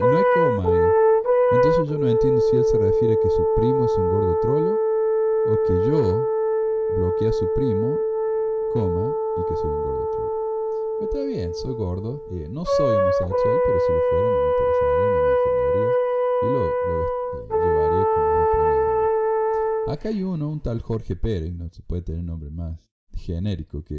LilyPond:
\new Staff \with { instrumentName = "horn" } { \time 4/4 \tempo 4 = 96 b'4 a'4 b'4 a'4~ | a'1~ | a'1~ | a'1~ |
a'1~ | a'16 cis''4 b'2~ b'8.~ | b'1 | a'1 | }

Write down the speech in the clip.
Y no hay coma ahí. Entonces yo no entiendo si él se refiere a que su primo es un gordo trolo o que yo bloqueé a su primo, coma, y que soy un gordo trolo. Pues está bien, soy gordo, eh, no soy homosexual, pero si lo fuera no me interesaría, no me ofendería y lo, eh, llevaría como una prenda de honor. Acá hay uno, un tal Jorge Pérez, no se puede tener nombre más genérico que